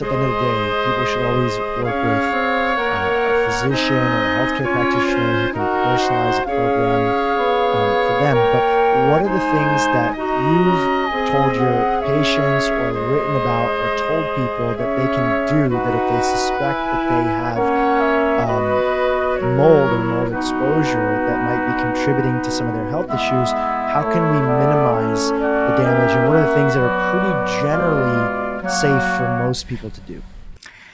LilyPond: <<
  \new Staff \with { instrumentName = "flute" } { \time 4/4 \tempo 4 = 65 dis''2 f''4 fis''4 | gis''2 fis''4 f''4~ | f''4 g''4 gis''4 ais''4 | gis''8 fis''8 e''4 dis''2 |
e''4 fis''4 gis''4 fis''8 e''8 | dis''4 cis''4 b'2~ | b'4 e''4 cis''8 d''8 cis''8 d''8 | e''4 d''2 cis''4 | }
  \new Staff \with { instrumentName = "oboe" } { \time 4/4 c''2 cis''2 | dis''4 cis''8 c''8 ais'8 c''8 cis''4~ | cis''2 c''4 dis''4~ | dis''4 cis''4 c''2 |
cis''4 b'2 cis''4 | b'4 ais'4 fis'2~ | fis'4 e'2~ e'8 fis'8 | g'8 fis'4. f'4 fis'4 | }
  \new Staff \with { instrumentName = "clarinet" } { \time 4/4 gis'2. ais'4 | dis'4 f'4 fis'4 gis'4~ | gis'4 ais'4 dis'4 fis'4 | gis'1~ |
gis'4 fis'4 e'4 cis'4 | fis'4. e'8 dis'2~ | dis'4 b4 a8 b8 cis'4~ | cis'4 fis4 gis4 ais4 | }
  \new Staff \with { instrumentName = "bassoon" } { \time 4/4 gis2 cis'8 c'8 ais4 | c'4 cis'4 dis'4 cis'4 | b4 ais4 gis4 dis'8 cis'8 | c'4 cis'4 gis2 |
cis'4 dis'4 e'4 ais4 | b4 fis4 b,2~ | b,4 gis4 a2 | ais4 b4 b,4 fis4 | }
>>